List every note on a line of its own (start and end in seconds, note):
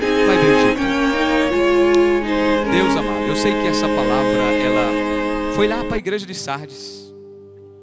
0.00 0.76 C4
0.00 0.76 D#4
0.00 0.74 G#4
0.00 0.76 G#5
0.74 1.52 A#3
0.74 1.13 C#4
0.74 2.24 C#5
0.74 1.50 G5
1.13 1.50 D#4
1.50 5.99 G#3
1.50 2.22 F4
1.50 5.99 G#5
2.22 2.59 D#4
2.22 2.64 C5
2.64 3.00 C#4
2.64 2.99 A#4
2.99 5.99 D#4
2.99 5.99 C5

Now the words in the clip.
Pai bendito, Deus amado, eu sei que essa palavra, ela foi lá para a igreja de Sardes,